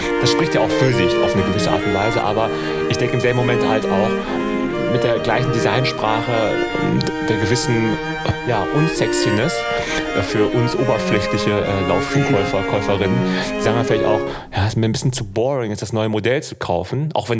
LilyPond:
<<
  \new Staff \with { instrumentName = "violin" } { \time 4/4 \tempo 4 = 134 ais'4. c''8 d''4 dis''4 | f''4 dis''2.~ | dis''2~ dis''8 d''4 dis''8~ | dis''4. f''2 g''8~ |
g''2.~ g''8 gis''8 | ais''4 f''4 g''8 f''8 dis''4~ | dis''2 f''2~ | f''4 dis''2 cis''4 | }
  \new Staff \with { instrumentName = "violin" } { \time 4/4 f'4 g'8 a'8 ais'4. gis'16 g'16 | gis'8 ais'16 f'16 g'2~ g'8 gis'8~ | gis'8 g'4 f'2 g'8~ | g'4. ais'2~ ais'8~ |
ais'1~ | ais'8 c''8 d''4 dis''4 gis'8 ais'8 | c''2 cis''4 gis'4 | ais'2 gis'2 | }
  \new Staff \with { instrumentName = "viola" } { \time 4/4 d'4 dis'4 f'4 ais8 dis'8~ | dis'8 d'8 ais2~ ais8 c'8~ | c'8 ais4 c'4 ais4.~ | ais4. d'8 dis'8 f'8 d'8 dis'8~ |
dis'2. g'4 | f'4 ais'2 dis'4 | gis'2. cis'4~ | cis'2 c'4 f'4 | }
  \new Staff \with { instrumentName = "cello" } { \time 4/4 ais4 dis4 ais8 gis8 g8 f16 dis16 | ais8 ais,8 dis2~ dis8 gis8~ | gis8 g4 gis4 ais4 dis8~ | dis4. ais8 c'8 d'8 ais8 dis'8~ |
dis'4 dis2 dis'4 | d'4 ais4 dis'8 cis'8 c'8 ais8 | gis8 fis8 gis4 cis4 cis'8 c'8 | ais8 gis8 fis4 gis4 cis4 | }
>>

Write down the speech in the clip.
Das spricht ja auch für sich auf eine gewisse Art und Weise, aber ich denke im selben Moment halt auch mit der gleichen Designsprache und der gewissen ja, Unsexiness äh, für uns oberflächliche äh, Laufschuhkäufer, Käuferinnen. Die sagen dann vielleicht auch, ja, ist mir ein bisschen zu boring, jetzt das neue Modell zu kaufen, auch wenn